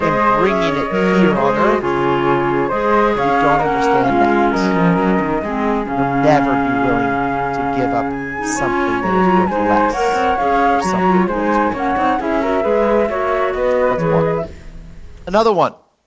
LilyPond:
<<
  \new Staff \with { instrumentName = "flute" } { \time 4/4 \tempo 4 = 133 dis''4 e''8 dis''2~ dis''8 | cis''2 dis''4 f''4 | fis''4 f''4 dis''2~ | dis''4 f''2.~ |
f''2 gis''2 | ais''4 gis''4 fis''4 f''4 | ais''4 gis''4 fis''4 e''4~ | e''2 dis''4 cis''8 dis''16 e''16 | }
  \new Staff \with { instrumentName = "flute" } { \time 4/4 c''4 cis''2 c''4 | gis'2 c''4 cis''4 | ais'4 f'4 ais'2 | gis'1~ |
gis'2. cis''4~ | cis''4 c''4 cis''2~ | cis''4 c''4 cis''4 gis'8 ais'8 | b'4 cis''4 b'2 | }
  \new Staff \with { instrumentName = "clarinet" } { \time 4/4 gis'2 ais'4 gis'8 fis'8 | f'2 gis'2 | cis'1 | c'4 cis'2.~ |
cis'2~ cis'8 dis'8 f'4 | fis'8 f'8 dis'4 ais'4 gis'4 | fis'8 f'8 dis'4 cis'8 dis'8 e'8 fis'8 | gis'4 fis'2 gis'4 | }
  \new Staff \with { instrumentName = "cello" } { \time 4/4 gis4 cis'4 fis4 gis4 | cis2 gis4 cis'4 | ais4 gis4 fis8 f8 fis8 dis8 | gis4 cis2.~ |
cis2. cis'4 | fis4 gis4 ais8 c'8 cis'4 | fis4 gis4 ais8 c'8 cis'4 | gis4 ais4 b4 e4 | }
>>